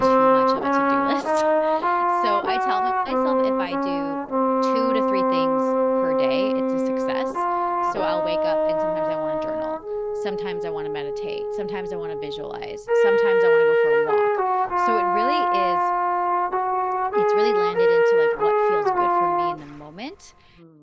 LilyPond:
\new Staff \with { instrumentName = "trombone" } { \time 4/4 \tempo 4 = 98 c'4 cis'4 dis'4 f'4 | fis'4 c'4 cis'4 c'4~ | c'1 | f'4 dis'2. |
gis'1~ | gis'4 ais'2 gis'8 fis'8 | f'2. fis'4 | gis'4 ais'4 gis'8. fis'16 f'4 | }